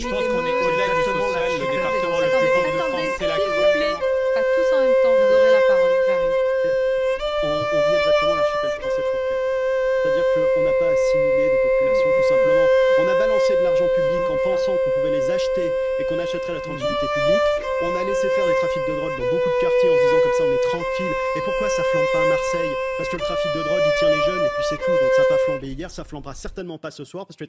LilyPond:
\new Staff \with { instrumentName = "violin" } { \time 4/4 \tempo 4 = 75 b'2 c''2 | d''4 c''2.~ | c''4 d''2 c''4~ | c''1~ |
c''1~ | c''4 d''4 c''2 | b'2 c''2~ | c''4 d''2 c''4 | }